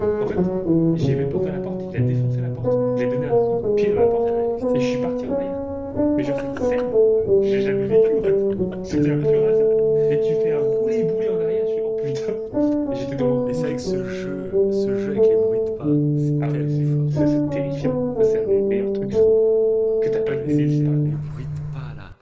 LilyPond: \new Staff \with { instrumentName = "tuba" } { \time 4/4 \tempo 4 = 91 gis8 fis8 e8 cis8 fis4 b,4 | b4 ais8 gis8 ais4 b4 | cis'4 d'8 cis'8 b8 a8 g4 | a8 g8 fis8 d8 a2~ |
a2. d'8 cis'8 | b4 fis4 g4 a4 | d2 d'8 cis'8 b8 a8 | g4 a2 d4 | }